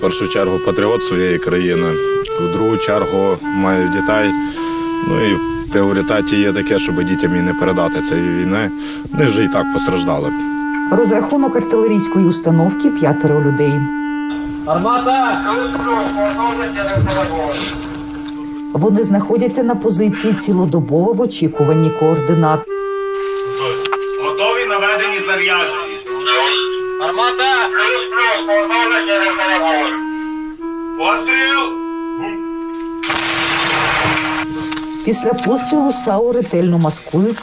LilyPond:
\new Staff \with { instrumentName = "clarinet" } { \time 4/4 \tempo 4 = 53 fis'4. g'8 a'4 d'4 | e'4 d'2. | cis'4 d'4 e'4 d'4~ | d'4 cis'2 d'4~ |
d'2. a'4 | g'2. fis'4~ | fis'4 e'4 dis'4 e'4~ | e'2 dis'4 b4 | }